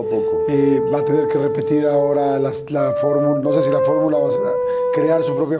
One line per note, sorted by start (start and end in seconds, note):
0.00 2.76 A4
2.76 3.43 D5
3.43 4.09 C5
4.09 5.47 B4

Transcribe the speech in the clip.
a poco. eh, va a tener que repetir ahora las- la fórmula, no sé si la fórmula, va a crear su propia